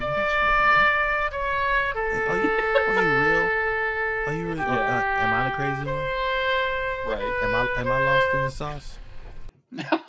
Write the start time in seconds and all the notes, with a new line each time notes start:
0.00 D5
1.31 C#5
1.94 A4
4.57 G4
5.85 C5
7.19 B4
7.84 C5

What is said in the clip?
you guys for real? like are you are you real are you real Yeah. uh, am i the crazy one Right. am i am i lost in the sauce and